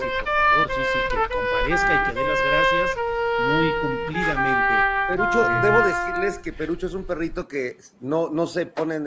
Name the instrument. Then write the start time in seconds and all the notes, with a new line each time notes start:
oboe
0.00 C5
0.25 D5
0.68 C5
1.10 A4 B4
1.29 B4
1.69 G4
2.15 C5
2.96 A#4
4.13 G#4
4.35 G4
5.17 F4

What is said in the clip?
Sí, sí, por favor, sí, sí, que comparezca y que dé las gracias muy cumplidamente. Perucho, eh, debo decirles que Perucho es un perrito que no, no se pone en